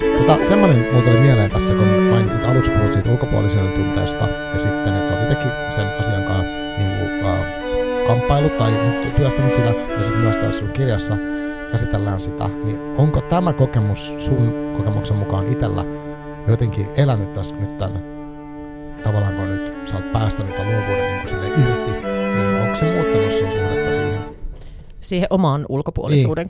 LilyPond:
<<
  \new Staff \with { instrumentName = "violin" } { \time 4/4 \tempo 4 = 79 a'8 b'8 cis''4 d''4 e''4 | fis''1~ | fis''1~ | fis''4 e''4 fis''2~ |
fis''1~ | fis''1~ | fis''2. g''4 | fis''4 e''2 fis''4 | }
  \new Staff \with { instrumentName = "violin" } { \time 4/4 e'4 a'2.~ | a'1~ | a'2 b'4 cis''4 | b'4. a'2~ a'8~ |
a'1~ | a'1~ | a'2. b'4 | fis'4 b'4 a'2 | }
  \new Staff \with { instrumentName = "viola" } { \time 4/4 cis'8 d'8 e'4 fis'4 e'4 | d'1~ | d'2. cis'4 | d'4 e'4 d'2~ |
d'1~ | d'1~ | d'1~ | d'2 cis'4 a4 | }
  \new Staff \with { instrumentName = "cello" } { \time 4/4 a2 fis4 cis4 | d1~ | d4 d'4 b4 ais4 | b4 cis'4 d'2 |
d1~ | d1~ | d4 d'4 cis'4 b4 | a4 g4 a4 d4 | }
>>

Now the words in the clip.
Tota, semmoinen mulla tuli mieleen tässä, kun mainitsit aluksi puhut siitä ulkopuolisen tunteesta, ja sitten, että sä oot itsekin sen asian kanssa niin kuin, äh, kamppailut tai työstänyt sitä, ja sitten myös tässä sun kirjassa käsitellään sitä, niin onko tämä kokemus sun kokemuksen mukaan itsellä jotenkin elänyt tässä nyt tämän, tavallaan kun nyt sä oot päästänyt tämän luovuuden niin kuin sille irti, niin onko se muuttanut sun suhdetta siihen? Siihen omaan ulkopuolisuuden Niin.